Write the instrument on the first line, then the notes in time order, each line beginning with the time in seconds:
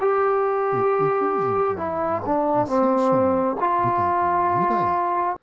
trombone
0.00 G4
1.77 E4
2.26 D4
2.67 C4
3.59 F4